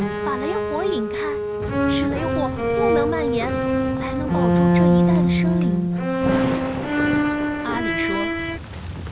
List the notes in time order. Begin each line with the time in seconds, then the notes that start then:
0.00 G#3
1.69 C#4
2.17 C4
2.57 A#3
3.43 C4
4.29 F3
5.98 C4
6.83 D4
7.72 E4